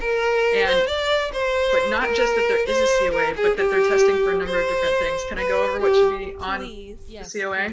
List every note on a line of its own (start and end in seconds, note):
0.00 0.65 A#4
0.65 0.86 C5
0.86 1.31 D5
1.32 1.99 C5
2.00 2.66 A#4
2.66 3.10 C5
3.11 3.33 A#4
3.36 3.57 G#4
3.57 4.45 G4
4.45 5.35 C5
5.36 5.79 B4
5.79 6.24 G4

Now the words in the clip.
And, but not just that there is a COA, but that they're testing for a number of different things. Can I go over what should be on please, Yes, COA?